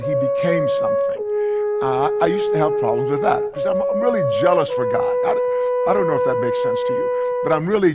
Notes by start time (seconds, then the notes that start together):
0.00 C#5
1.16 G#4
3.53 C#5
4.68 B4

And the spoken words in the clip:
he became something. uh, I used to have problems with that because I'm, I'm, really jealous for God. I, I don't know if that makes sense to you, but I'm really